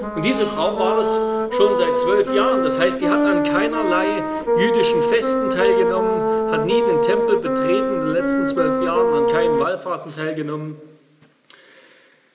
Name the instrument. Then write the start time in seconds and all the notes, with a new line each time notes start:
bassoon
0.00 G#3
0.74 A3
1.49 B3
2.25 C4
3.00 D4
3.70 D#4
4.45 A#3
5.20 C4
5.58 A#3
5.93 A3
6.67 A#3
7.42 C4
8.16 C#4
8.55 C4
8.93 A#3